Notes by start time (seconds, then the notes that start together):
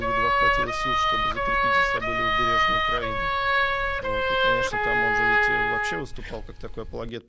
0.00 C#5
0.66 D#5
1.35 C#5
2.00 D#5
3.01 C#5
4.03 C5
4.71 G#4